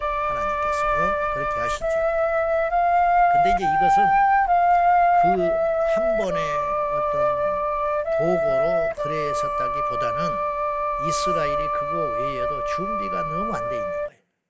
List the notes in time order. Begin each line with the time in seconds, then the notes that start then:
0.00 D5
1.80 E5
2.69 F5
3.60 G5
4.47 F5
5.36 E5
6.28 D5
8.04 E5
8.96 D5